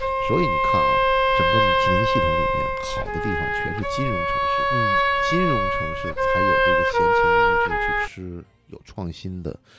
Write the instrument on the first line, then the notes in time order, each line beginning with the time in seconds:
oboe
0.00 C5
3.05 G#4
3.81 C#5
6.16 C5
6.93 A#4
7.69 G#4